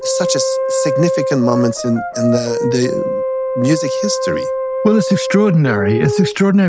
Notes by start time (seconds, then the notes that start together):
0.00 C5
1.39 C#5
1.76 D#5
1.95 F5
2.13 D#5
2.45 A#4
2.81 C5
5.63 G#4